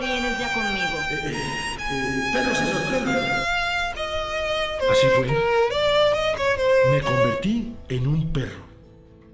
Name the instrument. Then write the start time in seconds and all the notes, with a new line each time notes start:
violin
0.00 G5
1.33 A#5
1.78 G#5
3.05 F5
3.96 D#5
4.79 C5
5.27 A#4
5.70 D5
6.13 D#5
6.37 C#5
6.57 C5
7.02 C#5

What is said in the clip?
vienes ya conmigo? Eh, eh, eh, perro, señor, perro. Así fue. Me convertí en un perro.